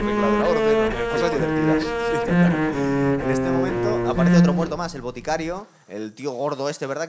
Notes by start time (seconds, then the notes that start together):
0.00 G#3
0.45 A3
0.91 A#3
1.38 D#3
1.81 A#3
2.29 F3
2.51 D#3
2.73 C#3
3.21 C3
3.70 A#2
4.15 F3